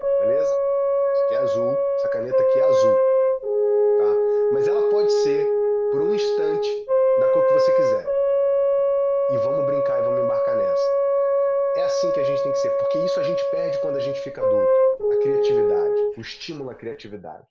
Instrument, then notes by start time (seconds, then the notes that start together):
horn
0.00 C#5
2.30 C5
3.42 G#4
6.87 C5
8.03 C#5
14.39 C5
14.99 G#4